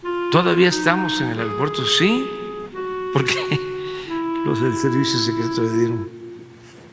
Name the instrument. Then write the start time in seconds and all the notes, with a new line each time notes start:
clarinet
0.02 F4
0.67 D#4
1.34 G#4
2.72 F#4
4.06 E4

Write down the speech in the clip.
Todavía estamos en el aeropuerto, sí, porque los del servicio secreto le dieron